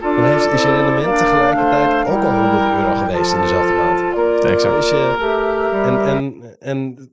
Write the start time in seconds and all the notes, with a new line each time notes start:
0.00 D4 F4 A4 D5
0.50 C4 E4
1.01 A#3 D4 D5 F5
1.54 A3 C5
2.05 G3 E4 A#4 G5
3.10 F3 F4 A4 A5
4.12 A#3 A#4 D5
5.18 A3 G4 E5
5.71 G3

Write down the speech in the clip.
Dan heeft, is je rendement tegelijkertijd ook al 100 euro geweest in dezelfde maand. Exact. is je, en, en, en